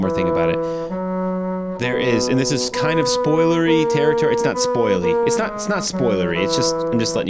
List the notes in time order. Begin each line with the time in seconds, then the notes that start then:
0.00 E3
0.88 F#3
1.79 B2
2.71 B3
3.65 A#3
4.52 B3
5.01 A#3
5.40 G#3
5.92 F#3
6.32 E3